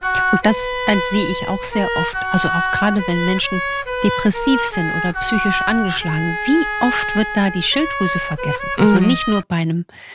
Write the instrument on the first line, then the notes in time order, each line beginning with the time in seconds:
oboe
0.01 F#4
0.42 B4
1.71 A#4
2.12 F#4
2.98 B4
3.42 C#5
3.85 B4
4.33 A#4
4.71 G#4
5.13 F#4
6.00 G#4
7.71 C#5
8.37 B4
8.58 C#5
8.77 A#4
9.00 D#5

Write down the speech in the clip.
Und das äh, sehe ich auch sehr oft. Also auch gerade wenn Menschen depressiv sind oder psychisch angeschlagen. Wie oft wird da die Schilddrüse vergessen? Also mhm. nicht nur bei einem